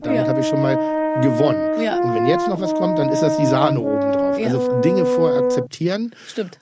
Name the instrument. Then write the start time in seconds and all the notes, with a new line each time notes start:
horn
0.02 D#4
1.89 F4
2.53 D#4
3.78 C#4
4.43 B3